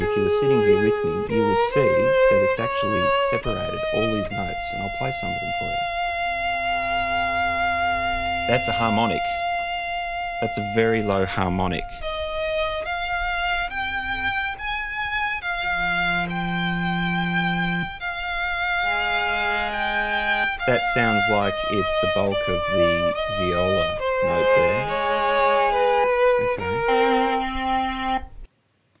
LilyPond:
\new Staff \with { instrumentName = "violin" } { \time 4/4 \tempo 4 = 70 gis'4. ais'8 c''4 cis''4 | dis''4 f''2.~ | f''1~ | f''2 dis''4 f''4 |
g''4 gis''4 f''4 g''4~ | g''4 f''2 g''4 | f''4 dis''4 d''4 dis''4 | c''4 cis''4 b'4 ais'4 | }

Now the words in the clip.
if you were sitting here with me, you would see that it's actually separated all these notes, and I'll play some of them for you. That's a harmonic. That's a very low harmonic. That sounds like it's the bulk of the viola note there. Okay.